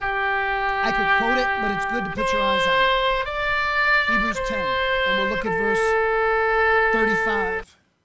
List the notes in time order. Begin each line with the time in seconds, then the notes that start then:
0.00 G4
2.16 C5
3.25 D5
4.34 C5
5.44 A4